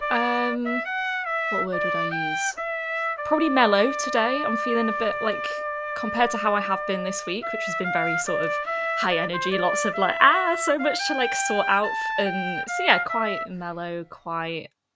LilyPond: \new Staff \with { instrumentName = "trumpet" } { \time 4/4 \tempo 4 = 142 d''4. e''8 fis''4 e''4 | d''4 g''4 e''4. d''8~ | d''1~ | d''1~ |
d''4. e''4 f''4 d''8~ | d''8 e''4 d''8 c''8 d''4 e''8~ | e''4. f''8 g''2 | a''4 g''4 f''4 e''4 | }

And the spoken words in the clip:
Um, what word would I use? Probably mellow today. I'm feeling a bit like compared to how I have been this week, which has been very sort of high energy, lots of like, ah, so much to like sort out. And so, yeah, quite mellow, quite,